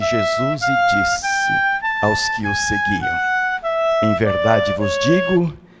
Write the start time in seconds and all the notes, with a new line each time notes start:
0.00 E5
0.60 F5
1.21 G5
1.81 A5
2.42 G#5
3.01 F#5
3.62 E5
4.22 D5
4.78 C#5